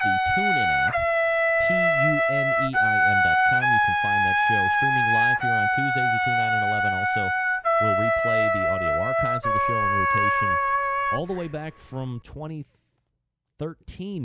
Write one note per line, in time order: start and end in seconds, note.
0.00 0.90 F#5
0.92 2.71 E5
2.73 3.60 F#5
3.60 5.39 G#5
5.40 7.63 F#5
7.63 9.42 E5
9.43 11.22 C#5